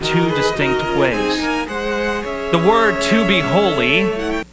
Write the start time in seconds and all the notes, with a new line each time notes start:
0.00 D#3 F#4 A#4 D#5
0.26 G#4 B4
0.55 D#4 F#4 A#4
0.84 C#4 F4
1.10 C4 D#4 G#4 G#5
1.39 A#3 A#4
1.65 G#3 G#4 C5 F#5
2.22 C#4 C#5 E5
3.63 A4
3.87 A3
4.17 E4 F#5
4.31 G5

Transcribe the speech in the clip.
two distinct ways. The word to be holy